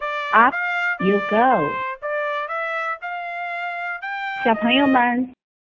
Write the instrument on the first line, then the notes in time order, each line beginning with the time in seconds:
trumpet
0.00 D5
0.51 F5
0.98 D5
1.49 C5
2.02 D5
2.48 E5
3.01 F5
4.01 G5
4.53 D#5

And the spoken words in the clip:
，Up you go。小朋友们，